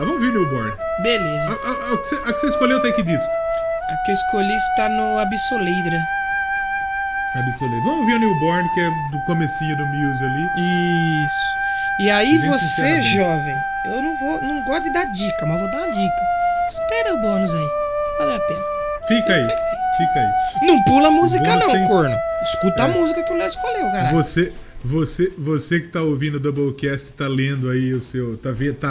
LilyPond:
\new Staff \with { instrumentName = "flute" } { \time 4/4 \tempo 4 = 79 cis''4 e''4 cis''4 d''4 | e''4 fis''2 g''4~ | g''2 a''2 | g''1~ |
g''1 | e''4 f''4 e''4 d''4~ | d''4 e''4 fis''4 g''4 | fis''4 e''2 fis''4 | }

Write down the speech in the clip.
Vamos ouvir Newborn. Beleza. A, a, a, que, você, a que você escolheu tá em que disco? A que eu escolhi está no Absoleira. Absolute. Vamos ver o Newborn, que é do comecinho do Muse ali. Isso. E aí você, jovem, eu não vou, não gosto de dar dica, mas vou dar uma dica. Espera o bônus aí. Vale a pena. Fica aí. Fica aí. Fica aí. Não pula a música não, tem... corno. Escuta é. a música que o Léo escolheu, caralho. Você, você, você que tá ouvindo o Doublecast, tá lendo aí o seu, tá vendo, tá